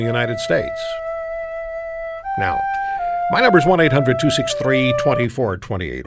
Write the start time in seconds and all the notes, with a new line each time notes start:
0.00 E5
2.23 G5
2.98 F5
3.75 E5
4.49 D5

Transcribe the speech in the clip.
the United States. Now, my number is 1 800 263 2428.